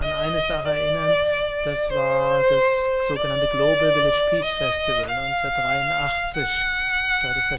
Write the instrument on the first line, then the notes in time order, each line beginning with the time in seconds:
violin
0.01 D#5
0.65 D5
1.89 C5
3.16 D5
4.42 D#5
5.08 F5
6.33 F#5